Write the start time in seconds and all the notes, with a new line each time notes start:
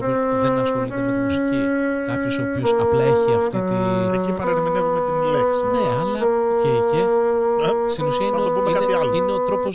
0.00 C4
0.88 C#4
2.62 A#3
3.52 F#3
4.41 B3
6.19 A#3
7.97 B3